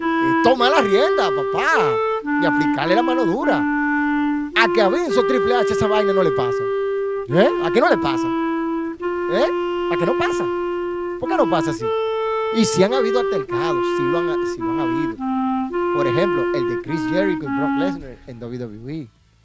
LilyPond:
\new Staff \with { instrumentName = "clarinet" } { \time 4/4 \tempo 4 = 107 e'4 g'2 a'4 | d'4 e'4 d'2 | f'4 g'2.~ | g'4 f'4 e'2 |
f'1 | e'4 a'2 g'4 | f'2 e'4 c'4 | f'2 dis'4 cis'4 | }